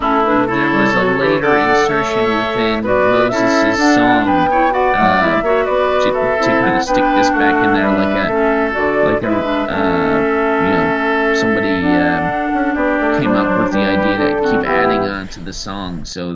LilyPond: <<
  \new Staff \with { instrumentName = "flute" } { \time 4/4 \tempo 4 = 127 a'8 b'8 cis''2 fis''4 | e''2 d''4 e''4 | fis''4 g''4 fis''4 e''4 | d''4 e''4 fis''8 g''4 fis''8~ |
fis''8 e''2 d''4 e''8~ | e''1~ | e''4 fis''2 d''4 | c''4 b'4 a'4 g'4 | }
  \new Staff \with { instrumentName = "oboe" } { \time 4/4 e'4 a'2 d''4 | cis''2 b'4 a'4~ | a'4 b'8 cis''8 d''4. cis''8 | b'4 a'4. b'4 fis'8~ |
fis'8 b'4 a'2 b'8~ | b'8 a'2.~ a'8~ | a'2. g'4 | d'4 g'4. fis'8 e'4 | }
  \new Staff \with { instrumentName = "clarinet" } { \time 4/4 cis'8 d'8 e'4 fis'8 g'8 a'4~ | a'2 fis'4 e'4 | d'4. e'8 fis'8 a8 e'8 fis'8~ | fis'4. e'4 d'4.~ |
d'4. cis'4 fis'4 e'8 | d'8 cis'2.~ cis'8~ | cis'4 d'2.~ | d'2~ d'8 c'8 b4 | }
  \new Staff \with { instrumentName = "bassoon" } { \time 4/4 a4. g8 fis8 e8 d4 | a2 b4 cis'4 | d'4 b4. fis8 gis8 ais8 | b4. c'4 b4 a8~ |
a8 g4 a4 d4 gis8~ | gis8 a2.~ a8~ | a4 d'4. cis'8 b8 a8 | g8 fis8 g4 d4 e4 | }
>>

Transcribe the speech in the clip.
there was a later insertion within Moses' song uh, to to kind of stick this back in there, like a like a uh, you know somebody um, came up with the idea to keep adding on to the song so